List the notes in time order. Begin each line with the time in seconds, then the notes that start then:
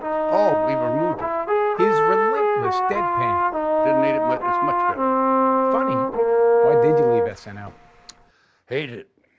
0.00 D#4
1.20 E4
1.47 G#4
1.77 A4
2.35 G#4
2.63 F#4
2.94 F4
3.52 D#4
4.41 F4
4.95 C4
6.14 A#3